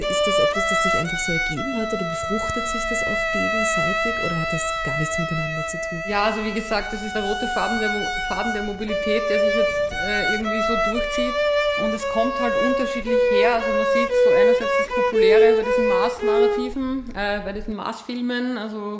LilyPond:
\new Staff \with { instrumentName = "violin" } { \time 4/4 \tempo 4 = 115 d''4 e''4 fis''4 e''4~ | e''1~ | e''1~ | e''4 fis''2.~ |
fis''4 d''2 fis''4 | e''4 d''2 cis''4~ | cis''4 b'4 cis''4 b'4 | cis''8 b'8 a'4 b'4 gis'4 | }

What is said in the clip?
Ist das etwas, das sich einfach so ergeben hat oder befruchtet sich das auch gegenseitig oder hat das gar nichts miteinander zu tun? Ja, also wie gesagt, das ist der rote Faden der, Faden der Mobilität, der sich jetzt äh, irgendwie so durchzieht. Und es kommt halt unterschiedlich her. Also man sieht so einerseits das Populäre bei diesen Mars-Narrativen, äh, bei diesen Mars-Filmen, also